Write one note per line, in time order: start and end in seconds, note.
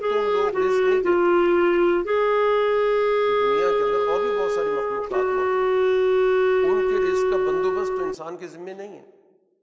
0.00 0.51 G#4
0.52 1.03 F#4
1.03 2.04 F4
2.04 5.09 G#4
5.10 8.14 F#4